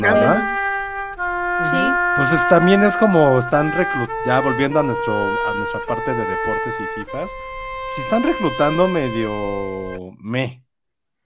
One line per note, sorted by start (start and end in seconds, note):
0.00 1.17 G4
1.17 3.51 F4
3.51 4.07 G4
4.07 4.66 A4
4.70 5.86 A#4
5.86 7.04 A4
7.07 9.98 C5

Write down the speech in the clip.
nada? Candyman. Sí. Pues es- también es como están reclutando, ya volviendo a, nuestro, a nuestra parte de deportes y FIFAs, si están reclutando medio me.